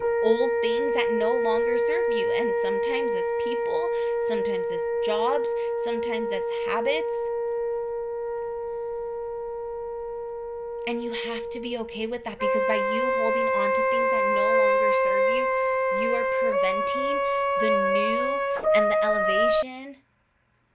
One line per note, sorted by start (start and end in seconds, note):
0.00 12.39 A#4
12.39 16.51 C5
16.51 18.58 C#5
18.63 19.63 D#5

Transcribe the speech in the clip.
old things that no longer serve you. And sometimes as people, sometimes as jobs, sometimes as habits. And you have to be okay with that because by you holding on to things that no longer serve you, you are preventing the new and the elevation